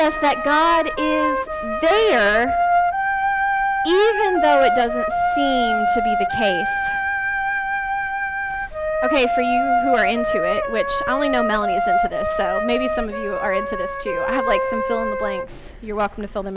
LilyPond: \new Staff \with { instrumentName = "flute" } { \time 4/4 \tempo 4 = 124 dis''2 c''4 dis''4~ | dis''4 f''4 g''2 | gis''4 f''4 dis''8 f''4.~ | f''4 g''2.~ |
g''2 dis''4 f''4~ | f''4 dis''4 cis''4 dis''4 | f''4 dis''2 cis''4~ | cis''4 c''2. | }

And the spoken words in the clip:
us that God is there, even though it doesn't seem to be the case. Okay, for you who are into it, which I only know Melanie is into this, so maybe some of you are into this too. I have like some fill in the blanks. You're welcome to fill them